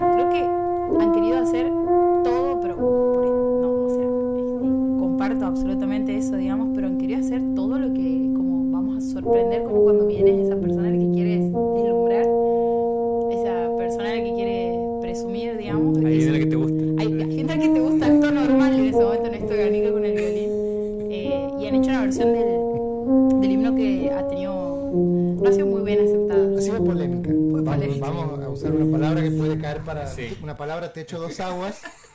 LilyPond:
\new Staff \with { instrumentName = "tuba" } { \time 4/4 \tempo 4 = 65 f'4 e'4 f'4 b4~ | b4 c'2.~ | c'2 ais8 gis8 g8 f8~ | f8 ais2.~ ais8~ |
ais4 dis2 dis'8 d'8 | c'8 ais8 gis2 cis'8 c'8 | ais4 c'4 cis'4 f8 g8 | gis8 g8 f8 dis8 cis4 dis4 | }